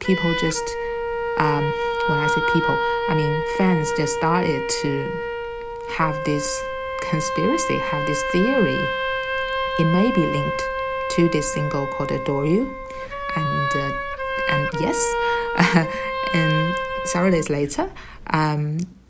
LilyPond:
\new Staff \with { instrumentName = "oboe" } { \time 4/4 \tempo 4 = 110 b'4 ais'2.~ | ais'1~ | ais'2. c''4~ | c''1~ |
c''1~ | c''1 | cis''2 c''4 ais'4~ | ais'4 c''2. | }